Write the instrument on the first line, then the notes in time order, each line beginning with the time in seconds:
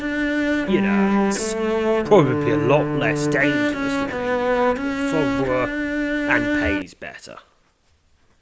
cello
0.00 D4
0.67 G3
1.38 A3
2.05 D3
3.40 D4
3.73 C#4
4.11 B3
4.76 C#4
5.47 D4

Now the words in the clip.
You know, it's probably a lot less dangerous than hanging around in Fogborough and pays better.